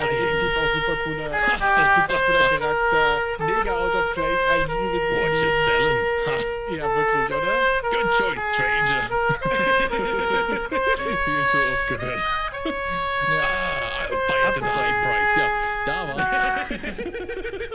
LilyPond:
\new Staff \with { instrumentName = "oboe" } { \time 4/4 \tempo 4 = 115 ais'2~ ais'8 gis'8 g'4 | c''4 ais'4. a'8 ais'4 | c''4 ais'2.~ | ais'4 a'4 c''4 ais'4 |
gis'4. ais'8 c''4 ais'4~ | ais'8 c''8 cis''2 dis''4 | cis''2. c''4 | gis'2. fis'4 | }